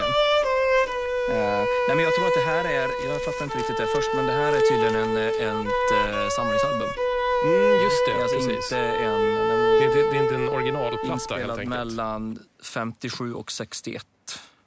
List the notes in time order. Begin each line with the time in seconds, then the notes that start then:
0.00 D5
0.43 C5
0.86 B4
3.47 A4
5.65 B4
6.12 C#5
6.96 B4
8.70 A4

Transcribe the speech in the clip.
Eh, nej, men jag tror att det här är, jag fattar inte riktigt det först, men det här är tydligen en, en, ett eh, samlingsalbum. Mm, just det, Det är alltså precis. inte en... Den Det, är inte, det är inte en originalplatta helt inspelad mellan 57 och 61.